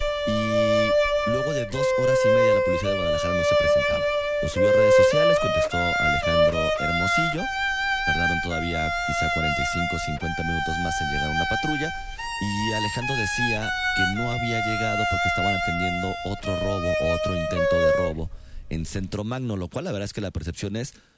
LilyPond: \new Staff \with { instrumentName = "violin" } { \time 4/4 \tempo 4 = 106 d''2. c''4~ | c''4 d''2. | c''4 d''8 dis''8 f''4 d''8 dis''8 | f''4 g''2 f''4~ |
f''2 g''2~ | g''4. ais''4. gis''4 | fis''4 f''2.~ | f''4 dis''2 cis''4 | }